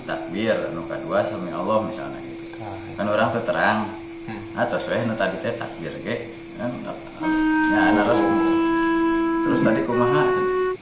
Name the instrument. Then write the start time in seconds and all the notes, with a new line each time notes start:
clarinet
0.00 E4
7.19 D#4
8.09 E4
9.88 F#4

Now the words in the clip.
takbir nuka dua sami Allah misalnya gitu kan orang terang. Hmm. atau soeh nu tadi teh takbir ge kan ya ana Oh. terus tadi kumaha cenah